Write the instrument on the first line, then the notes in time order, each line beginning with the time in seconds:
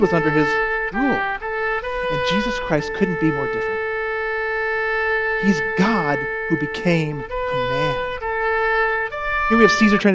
oboe
0.00 A4
0.93 G4
1.40 A4
1.82 B4
2.77 A4
7.29 B4
8.20 A4
9.10 D5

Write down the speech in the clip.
was under his rule. And Jesus Christ couldn't be more different. He's God who became a man. Here we have Caesar trying